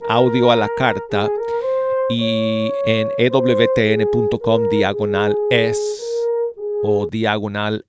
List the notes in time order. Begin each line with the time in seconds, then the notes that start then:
0.00 A#4
1.10 G#4
1.37 A#4
1.61 C5
2.18 C#5
3.28 C5
3.82 G#4
4.40 A#4
4.89 G#4
5.99 A#4
6.57 G#4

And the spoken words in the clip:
audio a la carta y en ewtn.com diagonal es o diagonal